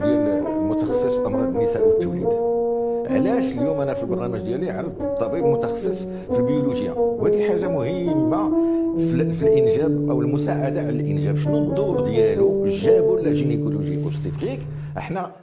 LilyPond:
\new Staff \with { instrumentName = "tuba" } { \time 4/4 \tempo 4 = 136 d'4 dis'4 b4 c'8 ais8 | a8 f8 ais2 c'4 | cis'4~ cis'16 fis2 cis'8.~ | cis'16 ais4 fis4 b4. ais16~ |
ais16 gis4 cis'4 dis'4 e'8.~ | e'16 e4 a4 d4.~ d16~ | d2 d'8 cis'8 b8 a8 | g4 a4 d2 | }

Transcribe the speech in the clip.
ديال المتخصص في أمراض النساء والتوليد. علاش اليوم أنا في البرنامج ديالي عرضت طبيب متخصص في البيولوجيا؟ وهذه حاجة مهمة في, ال- في الإنجاب أو المساعدة على الإنجاب. شنو الدور ديالو؟ جابوا la gynécologie obstétrique إحنا